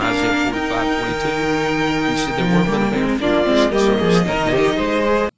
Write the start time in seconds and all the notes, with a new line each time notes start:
0.00 A#3 D4 A#4 F5
0.52 D#4 G5
1.08 D#3
2.38 F3
2.66 G3 A#3
2.92 G#3 C4
3.19 A#3 D4 F4 D5
3.44 G#3 C4
3.70 G3 A#3 G4 D#5
3.98 F3 G#4
4.27 D#3 D#4 A#4
4.50 G4
4.76 G#3 C5
5.05 G#4